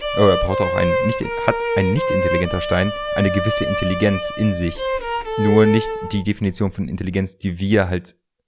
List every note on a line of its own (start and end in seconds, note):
0.00 0.48 D5
0.48 1.21 C5
1.23 1.95 A#4
1.95 2.44 C5
2.44 4.75 D5
4.77 5.00 C5
5.00 5.24 A#4
5.24 6.22 A4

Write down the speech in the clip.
oder braucht auch ein nicht, hat ein nicht intelligenter Stein eine gewisse Intelligenz in sich. Nur nicht die Definition von Intelligenz, die wir halt